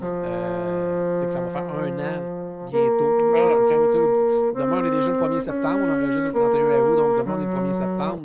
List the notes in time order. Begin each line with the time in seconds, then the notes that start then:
0.00 F3
2.71 A#3
4.53 C4
5.46 C#4
6.33 A#3
7.25 F#3